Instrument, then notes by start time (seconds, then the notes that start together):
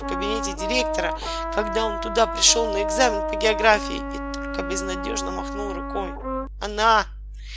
trombone
0.00 C#4
0.57 D#4
1.24 E4
2.46 D#4
3.72 C#4
6.20 C4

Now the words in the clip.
в кабинете директора, когда он туда пришел на экзамен по географии и только безнадежно махнул рукой. Она!